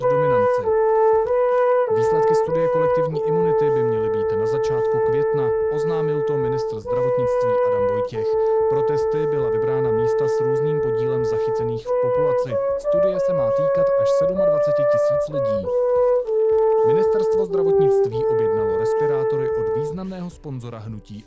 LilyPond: \new Staff \with { instrumentName = "horn" } { \time 4/4 \tempo 4 = 96 b'4 a'4 b'4 a'4 | b'4 a'2.~ | a'2. b'4~ | b'4 a'2.~ |
a'2. b'4 | cis''8 d''8 cis''2 d''4~ | d''8 cis''8 b'4 a'2 | g'4 a'2. | }